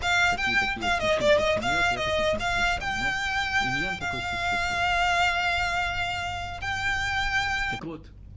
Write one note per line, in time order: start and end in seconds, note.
0.01 0.37 F5
0.37 0.77 G5
0.81 0.99 F5
0.99 1.19 D#5
1.20 1.38 D5
1.38 1.58 D#5
1.62 1.96 F5
1.96 2.36 D#5
2.39 2.79 F5
2.80 4.00 G5
4.00 6.60 F5
6.61 7.79 G5